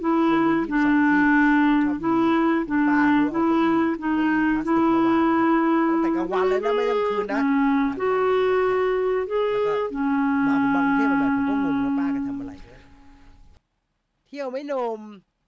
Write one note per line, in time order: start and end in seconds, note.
0.00 0.66 E4
0.67 1.99 D4
1.99 2.65 E4
2.66 3.30 D4
3.30 3.96 E4
3.98 4.63 D#4
4.63 6.28 E4
6.28 6.59 F#4
6.59 7.25 G#4
7.29 7.95 C#4
7.96 9.26 F#4
9.26 9.90 G#4
9.90 12.54 C#4